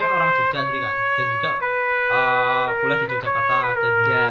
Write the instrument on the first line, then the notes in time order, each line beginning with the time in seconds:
trumpet
0.00 C5
0.55 C#5
1.60 B4
2.67 A#4
3.08 B4
3.25 C#5
3.63 B4
3.75 A#4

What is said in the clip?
kan orang Jogja asli kan dan juga eh, kuliah di Yogyakarta dan Ya.